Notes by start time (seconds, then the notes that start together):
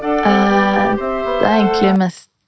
0.00 D4 A4 D5 F#5
0.25 C4
0.47 B3 G4 G5
0.96 C4 C5 E5
1.24 B3
1.47 A3 A4 F#5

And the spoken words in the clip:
Eh, Det er egentlig mest